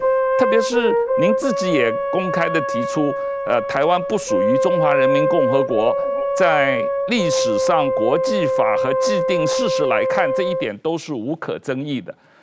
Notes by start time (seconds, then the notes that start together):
0.00 C5
0.71 A#4
1.07 C5
1.41 C#5
4.27 C5
5.68 C#5
7.15 C5